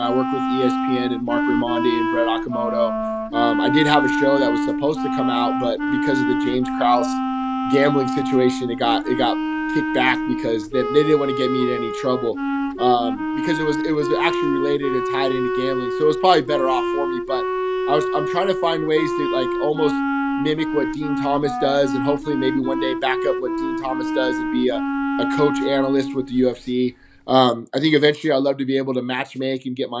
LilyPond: \new Staff \with { instrumentName = "clarinet" } { \time 4/4 \tempo 4 = 73 c'4. d'8 e'4 a4 | d'2 c'4 d'4 | c'2~ c'8. d'16 dis'4~ | dis'4 gis'2 cis'8 fis'16 c'16 |
dis'4 f'4 fis'2 | f'4 fis'2 f'4 | cis'4 dis'8 cis'8 b8 cis'8 dis'8 e'8 | fis'8 e'8 dis'4 cis'2 | }